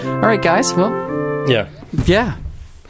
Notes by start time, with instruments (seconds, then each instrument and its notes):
0.00 tuba C3, trombone C4, horn E4, trumpet C5
0.52 tuba F3, horn F4, trumpet A4
0.80 horn G4
1.05 tuba D3, horn A4, trumpet D5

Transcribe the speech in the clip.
All right, guys. Well. Yeah. Yeah.